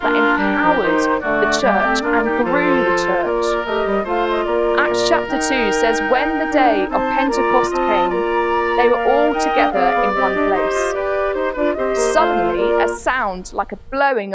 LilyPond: <<
  \new Staff \with { instrumentName = "flute" } { \time 4/4 \tempo 4 = 148 ais'2 c''4 d''4~ | d''2 c''2 | d''4 dis''4 f''8 dis''8 d''4~ | d''4 g''2.~ |
g''4 a''4 ais''4 a''4 | ais''2 f''4 g''4 | f''4 dis''2 d''4 | c''8 d''8 dis''4 f''4 d''4 | }
  \new Staff \with { instrumentName = "oboe" } { \time 4/4 f'4 g'2 fis'4 | g'4 f'8 g'8 a'2 | ais'2 c''4 ais'4~ | ais'1~ |
ais'4 c''4 d''4 dis''4 | d''2. dis''4 | d''2 c''4 b'4 | c''8 b'8 c''2 ais'4 | }
  \new Staff \with { instrumentName = "clarinet" } { \time 4/4 d'2 dis'4 a4 | ais8 c'8 d'8 dis'8 f'2~ | f'4 g'4 f'2~ | f'4 dis'2.~ |
dis'2 f'2~ | f'2 ais'2 | gis'4 g'2.~ | g'8 f'8 g'4 f'2 | }
  \new Staff \with { instrumentName = "bassoon" } { \time 4/4 ais4 g8 f8 dis4 d4 | g8 a8 ais4 f2 | ais4 a8 g8 a4 ais4 | ais,4 dis2 dis'4 |
d'4 c'4 ais4 c'4 | ais2. dis'8 d'8 | c'8 b8 c'8 d'8 dis'8 f'8 g'4 | dis'8 d'8 c'8 ais8 a4 ais4 | }
>>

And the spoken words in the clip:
that empowered the church and grew the church. Acts chapter 2 says, When the day of Pentecost came, they were all together in one place. Suddenly, a sound like a blowing